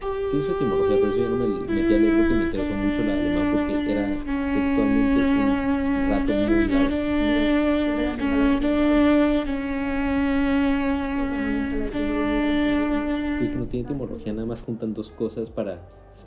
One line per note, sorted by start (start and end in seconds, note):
0.01 1.68 G4
1.68 2.53 E4
2.56 4.26 D4
4.26 6.28 C#4
6.28 6.47 D4
6.47 6.69 E4
6.69 6.89 C#4
6.89 8.17 D4
8.19 8.61 C#4
8.61 9.45 D4
9.45 11.90 C#4
11.92 13.63 D4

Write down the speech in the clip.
Tiene su etimología, pero eso yo no me metí a leer porque me interesó mucho la alemán, porque era textualmente un rato muy largo. Ya, es verdad, nunca lo había pensado. Putos amos con la etimología de las palabras. ¿eh? Pues que no tiene etimología, nada más juntan dos cosas para